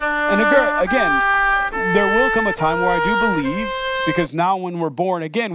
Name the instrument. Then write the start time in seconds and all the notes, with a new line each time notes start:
oboe
0.00 D4
0.86 G4
1.71 A4
2.58 A#4
3.43 C5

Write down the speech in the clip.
And again, there will come a time where I do believe, because now when we're born again,